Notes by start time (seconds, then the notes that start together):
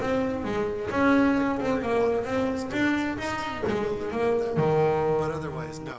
0.00 C4
0.44 G#3
0.90 C#4
1.59 C4
1.82 A#3
2.24 C4
2.71 D4
3.17 D#4
3.67 G#3
4.11 A#3
4.57 D#3